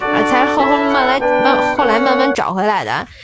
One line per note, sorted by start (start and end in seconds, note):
0.00 0.59 D4
0.00 0.58 F#4
0.00 1.19 A4
0.00 0.58 D5
0.58 1.18 C#4
0.58 1.19 E4
0.58 0.88 E5
0.89 1.19 F#5
1.18 1.77 B3
1.18 1.77 D4
1.18 1.78 B4
1.18 1.76 G5
1.76 2.35 A#3
1.76 2.35 C#4
1.76 2.35 C#5
1.76 2.35 F#5